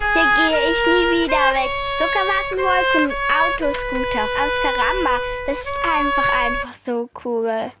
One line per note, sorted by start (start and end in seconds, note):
0.00 0.51 G#4
0.51 1.28 A#4
1.28 1.53 C5
1.53 2.56 C#5
2.57 3.08 C5
3.08 3.60 C#5
3.60 5.64 B4
5.64 6.65 C#5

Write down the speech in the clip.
Hier gehe ich nie wieder weg. Zuckerwattenwolken und Autoscooter aus Karamba. Das ist einfach, einfach so cool.